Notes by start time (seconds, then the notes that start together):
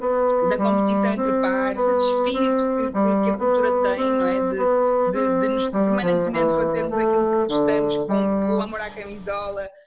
0.00 B3
0.57 G3
1.16 C4
1.75 B3
2.32 C4
2.93 G3
3.38 B3
3.96 C4
4.57 B3
5.13 C4
5.72 G3
6.01 F3
6.32 E3
6.90 A3
7.48 D3
8.07 G3